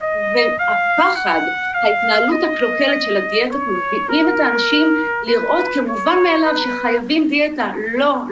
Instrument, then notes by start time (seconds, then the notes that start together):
trumpet
0.00 D#5
0.58 F5
1.15 F#5
1.74 F5
2.31 D#5
3.50 C#5
4.09 A#4
5.26 B4
5.86 C#5
6.44 B4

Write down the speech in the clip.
והפחד, ההתנהלות הקלוקלת של הדיאטות, מביאים את האנשים לראות כמובן מאליו שחייבים דיאטה. לא,